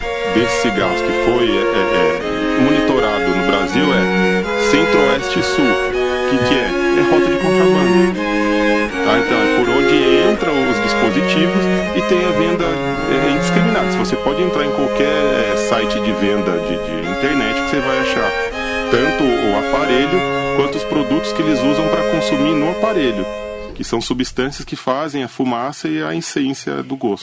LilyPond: <<
  \new Staff \with { instrumentName = "violin" } { \time 4/4 \tempo 4 = 81 f''2 cis''4 dis''4 | f''4 fis''4 f''4 fis''4 | gis''2 ais''4 gis''4 | fis''4 f''8 dis''8 f''4 dis''4~ |
dis''4 f''2 dis''4~ | dis''2. f''4 | g''4 gis''8 g''8 f''2 | dis''1 | }
  \new Staff \with { instrumentName = "violin" } { \time 4/4 cis''4 c''4 ais'4 gis'4~ | gis'4 ais'4 b'4 cis''4 | dis''4 cis''2 c''4 | ais'4 gis'4 cis''2 |
c''4 cis''2 c''4~ | c''2. cis''4~ | cis''4 dis''4. cis''16 c''16 cis''4 | c''1 | }
  \new Staff \with { instrumentName = "viola" } { \time 4/4 ais'4 f'2 dis'4 | cis'2 gis'4 fis'4~ | fis'4 f'4 fis'8 f'8 dis'4 | cis'8 dis'8 f'4 ais'2 |
gis'1~ | gis'1 | ais'4 gis'2.~ | gis'1 | }
  \new Staff \with { instrumentName = "cello" } { \time 4/4 ais4 a4 ais4 c'4 | cis'4 fis4 gis4 ais4 | b4 cis'4 fis4 gis4 | ais8 c'8 cis'8 c'8 ais8 gis8 fis4 |
gis4 cis8 dis8 f8 fis8 gis4~ | gis2. cis'4 | c'8 ais8 c'4 cis'4 cis4 | gis1 | }
>>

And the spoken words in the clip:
desses cigarros que foi é, é, monitorado no Brasil é centro-oeste e sul. O que, que é? É rota de contrabando. Tá? Então, é por onde entram os dispositivos e tem a venda é, indiscriminada. Você pode entrar em qualquer é, site de venda de, de internet que você vai achar tanto o aparelho quanto os produtos que eles usam para consumir no aparelho que são substâncias que fazem a fumaça e a essência do gosto.